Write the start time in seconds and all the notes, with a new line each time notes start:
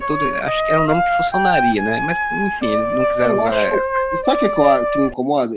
0.00 C#5
0.44 D#5
0.87 F5
1.31 G5
1.76 G#5
2.60 D5
3.50 C5
4.23 D5